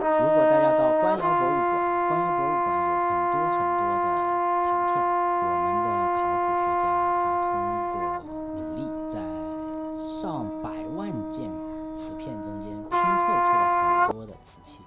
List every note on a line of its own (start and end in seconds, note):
0.00 1.18 D#4
1.18 8.21 F4
8.21 12.91 D#4
12.91 14.09 F4